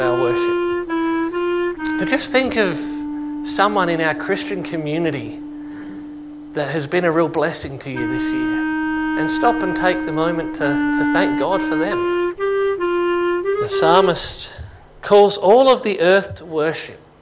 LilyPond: \new Staff \with { instrumentName = "clarinet" } { \time 4/4 \tempo 4 = 136 f'2 e'4 f'4 | dis'4 d'2.~ | d'1~ | d'1~ |
d'2 dis'2~ | dis'1 | d'2 dis'4 f'4 | g'4 f'4. g'16 gis'16 g'4 | }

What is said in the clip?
our worship. But just think of someone in our Christian community that has been a real blessing to you this year. And stop and take the moment to, to thank God for them. The psalmist calls all of the earth to worship